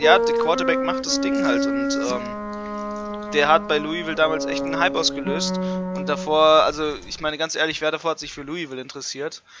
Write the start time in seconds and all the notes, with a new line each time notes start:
0.00 A#3
0.51 C4
1.05 C#4
2.08 G#3
4.20 C#3
5.23 F#3